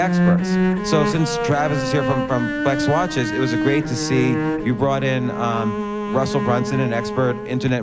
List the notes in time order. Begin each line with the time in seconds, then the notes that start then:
0.00 F3
0.40 F#3
0.77 G#3
1.14 A#3
1.55 C4
2.29 D4
3.05 D#4
3.84 D#3
4.59 G#3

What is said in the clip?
experts. So since Travis is here from from Flex Watches, it was great to see you brought in. Um, Russell Brunson, an expert internet